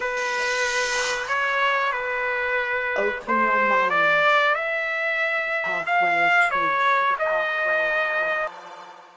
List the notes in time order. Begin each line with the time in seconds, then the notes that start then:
0.00 B4
1.27 C#5
1.92 B4
3.27 C5
3.90 D5
4.54 E5
5.86 F5
6.50 C#5
7.18 D#5